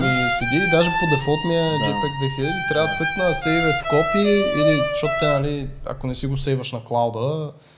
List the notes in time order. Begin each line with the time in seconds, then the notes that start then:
0.00 F5
0.40 G5
0.80 A5
1.20 A#5
2.42 G5
3.41 F5
3.84 E5
4.24 D5
5.04 E5